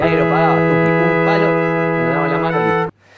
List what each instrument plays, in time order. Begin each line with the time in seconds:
0.00 tuba E3, trombone G#4, horn B4, trumpet E5
2.49 trombone A4, trumpet F#5